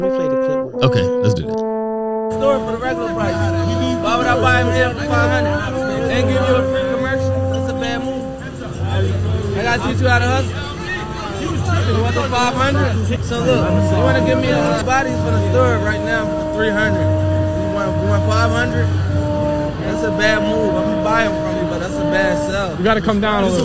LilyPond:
\new Staff \with { instrumentName = "horn" } { \time 4/4 \tempo 4 = 85 c'4 b4 a2 | e'2. d'4 | c'1 | f'1~ |
f'2. dis'4~ | dis'8 d'8 dis'2.~ | dis'2. d'4 | dis'2. d'4 | }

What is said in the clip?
me play the clip real. okay, let's do that. Store for the regular price. Why would I buy him here for 500 and give you a free commercial? That's a bad move. I gotta teach you how to hustle. You want the 500? So look, you wanna give me a bodies for the store right now for 300. You want, you want 500? That's a bad move. I'm gonna buy them from you, but that's a bad sell. You got to come down little.